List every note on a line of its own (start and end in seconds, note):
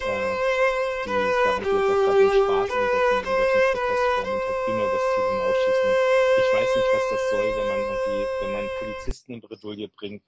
0.00 1.06 C5
1.06 1.60 B4
1.63 2.69 G4
2.69 3.22 B4
3.25 3.75 C5
3.75 4.24 B4
4.24 9.06 C5